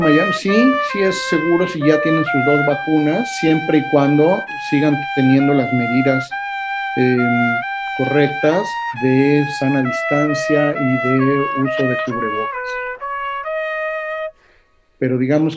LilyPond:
\new Staff \with { instrumentName = "trumpet" } { \time 4/4 \tempo 4 = 134 dis''4 d''4 c''2 | d''4 f''4 g''2~ | g''2 gis''4 g''4 | f''2 g''2 |
f''4 g''2 ais''4 | gis''2 e''4 dis''4 | e''4 cis''4 dis''4 cis''4 | b'4 cis''4 dis''2 | }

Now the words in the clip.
Miami? Sí, sí es seguro si ya tienen sus dos vacunas, siempre y cuando sigan teniendo las medidas eh, correctas de sana distancia y de uso de cubrebocas. Pero digamos